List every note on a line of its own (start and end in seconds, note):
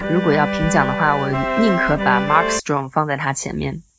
0.00 1.29 G3
0.00 2.60 G4
0.00 1.32 B4
0.00 1.31 D5
1.31 1.96 C4
1.31 1.97 C5
1.31 1.96 E5
1.96 2.28 G3
1.96 2.27 B4
1.96 2.60 D5
2.27 2.60 A3
2.27 2.60 C5